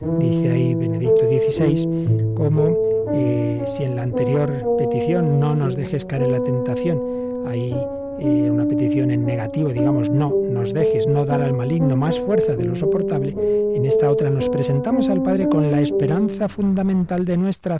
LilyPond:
\new Staff \with { instrumentName = "tuba" } { \time 4/4 \tempo 4 = 117 e2 a4 e4 | a,4 a4 d'4 cis'4 | b4 ais2 fis4 | b2. cis'4 |
d'2 cis'4 d'4 | g4 a4 b4 c'8 b8 | a8 f8 g4 gis4 a4 | b4 c'4 d'4 g4 | }